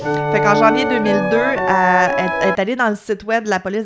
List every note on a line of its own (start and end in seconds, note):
0.00 0.52 D3
0.00 1.28 D4
0.00 1.04 A4
0.00 1.04 F#5
0.52 0.78 D4
0.80 1.04 C#4
1.04 1.55 B3
1.04 1.55 D5
1.04 1.55 G#5
1.31 1.55 E4
1.55 2.07 F#3
1.55 2.06 F#4
1.55 2.31 C#5
1.55 2.06 A5
2.06 2.55 C#4
2.06 2.55 E4
2.06 2.55 G#5
2.31 2.55 B4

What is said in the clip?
Fait qu'en janvier 2002, elle, elle est allée dans le site web de la police